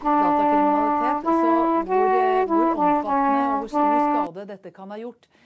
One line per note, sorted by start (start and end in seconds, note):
0.02 1.22 D4
1.22 1.84 E4
1.86 2.46 F#4
2.46 2.75 E4
2.75 3.03 D4
3.03 3.64 C#4
3.70 4.27 D4